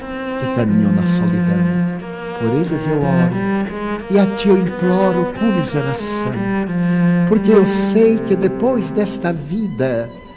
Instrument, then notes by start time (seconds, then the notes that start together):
cello
0.00 C4
0.68 F3
1.99 A#3
2.68 D#3
3.01 F3
3.32 G3
3.69 G#3
4.00 A#3
4.68 B3
5.35 C4
5.68 A#3
5.98 G#3
6.35 G3
6.67 F3
7.33 G3
8.02 C3